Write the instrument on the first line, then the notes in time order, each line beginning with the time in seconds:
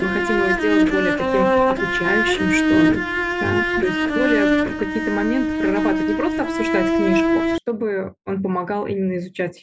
cello
0.00 F4
0.58 D#4
0.89 D4
1.18 C4
1.76 F4
2.35 D#4
2.94 F4
3.83 D#4
4.09 D4
4.68 D#4
6.43 E4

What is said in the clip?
Мы хотим его сделать более таким обучающим, что ли. Да? То есть более какие-то моменты прорабатывать, не просто обсуждать книжку, чтобы он помогал именно изучать